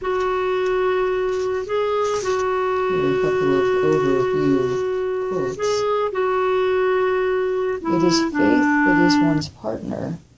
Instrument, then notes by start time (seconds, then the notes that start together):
clarinet
0.01 F#4
1.66 G#4
2.21 F#4
5.56 G#4
6.12 F#4
7.81 E4
8.31 D4